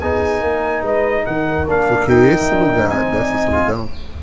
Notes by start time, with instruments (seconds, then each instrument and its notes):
0.00 tuba B3, trombone D#4, horn G#4, trumpet G#5
0.41 tuba A#3, horn A#4
0.81 tuba G#3, horn B4, trumpet D#5
1.25 tuba D#3, horn A#4, trumpet F#5
1.67 tuba A#3, trombone D4, trumpet F5
2.08 tuba D#4, trombone D#4, trumpet G5
2.50 tuba D4
2.89 tuba C4, horn C5, trumpet G#5
3.12 horn D5
3.31 horn D#5
3.52 trombone F4